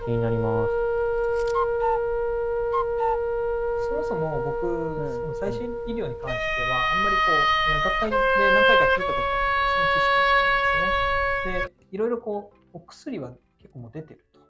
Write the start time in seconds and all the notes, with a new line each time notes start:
0.00 A#4
6.26 D#5
8.11 C5
8.98 C#5